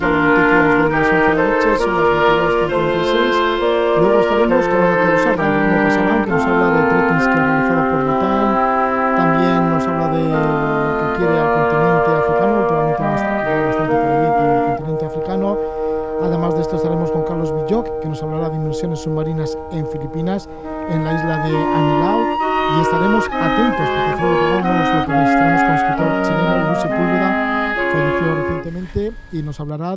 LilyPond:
<<
  \new Staff \with { instrumentName = "flute" } { \time 4/4 \tempo 4 = 67 ais'4. c''8 d''4 c''4 | d''4 c''4 ais'4 a'4 | g'2.~ g'8 dis''8~ | dis''8 d''2 dis''4 f''8~ |
f''8 g''2.~ g''8~ | g''2.~ g''8 gis''8 | ais''2 gis''4. fis''8 | f''8 fis''8 dis''2 cis''4 | }
  \new Staff \with { instrumentName = "oboe" } { \time 4/4 f'4 g'8 a'8 ais'4 c''4~ | c''8 ais'8 a'4 g'4 f'4~ | f'4 e'2~ e'8 f'8~ | f'2~ f'8 g'4 ais'8~ |
ais'1~ | ais'1~ | ais'4 dis''8 ais'8 dis''8 c''8 cis''8 dis''8 | gis'4 ais'4 gis'2 | }
  \new Staff \with { instrumentName = "clarinet" } { \time 4/4 d'4 dis'4 f'2~ | f'4. dis'8 d'4 c'4~ | c'1~ | c'8 ais2~ ais8 dis'4 |
d'8 dis'2.~ dis'8~ | dis'1 | f'4 fis'4 dis'8 fis'8 f'8 dis'8 | cis'4. c'16 ais16 c'4 f'4 | }
  \new Staff \with { instrumentName = "bassoon" } { \time 4/4 ais4 dis4 ais4 a4 | ais4 f4 g4 a8 ais8 | c'2.~ c'8 a8~ | a8 ais2 g8 dis8 ais8~ |
ais8 dis2.~ dis8~ | dis2. dis'4 | d'4 dis'4 c'8 gis8 ais8 c'8 | cis'4 fis4 gis4 cis4 | }
>>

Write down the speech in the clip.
ya las noticias de las 11 de la noche, son las 22.56. Luego estaremos con de Tolosarra, Edurne Pasaban, que nos habla de trekkings que ha realizado por Bután. También nos habla de lo que quiere al continente africano. Últimamente va, bastante por allí, por el continente africano. Además de esto estaremos con Carlos Villoc, que nos hablará de inmersiones submarinas en Filipinas, en la isla de Anilao. Y estaremos atentos, porque al final del programa no os lo perdáis. Estaremos con el escritor chileno Luis Sepúlveda, falleció recientemente y nos hablará